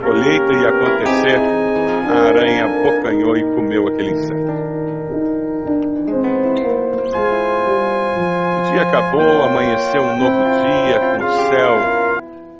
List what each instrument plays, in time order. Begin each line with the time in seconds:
0.00 tuba A#3, trombone C#4, horn G4, trumpet A#4
1.01 tuba C4, trombone D#4, horn G#4, trumpet G#5
2.04 trombone A#3, tuba D4, horn A#4
3.06 trombone D#4, tuba D#4, trumpet G5
4.07 tuba D#3
5.12 tuba D#4
5.65 tuba D4
6.09 tuba C4, horn C5
6.62 tuba A#3
7.11 tuba G#3, trombone F4, trumpet G#5
7.65 tuba G3
8.15 tuba F3
9.16 tuba A#3, horn C#5, trumpet G5
10.17 tuba C4, trombone E4, horn C5
10.69 tuba C#4
11.19 trombone F4, horn G#4, trumpet F5
11.72 horn A#4